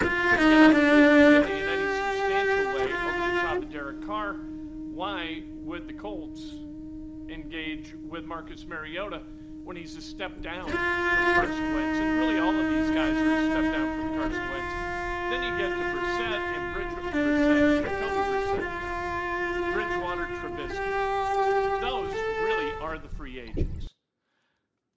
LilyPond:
\new Staff \with { instrumentName = "cello" } { \time 4/4 \tempo 4 = 84 f'8 dis'8 d'4 g'2 | f'4 dis'2.~ | dis'1~ | dis'2. f'4 |
dis'1 | f'1 | d'4 g'4 f'2~ | f'4 g'2 a'4 | }